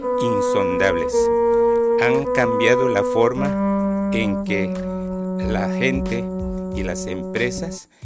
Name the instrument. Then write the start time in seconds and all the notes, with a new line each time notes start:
bassoon
0.00 B3
1.11 A#3
2.22 B3
3.35 G3
4.45 F#3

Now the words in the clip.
insondables. Han cambiado la forma en que la gente y las empresas